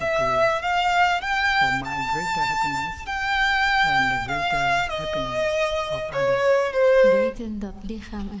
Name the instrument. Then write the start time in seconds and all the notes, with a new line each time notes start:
violin
0.00 E5
0.62 F5
1.21 G5
1.84 A5
3.06 G5
4.27 F5
4.89 D#5
6.13 C#5
6.72 C5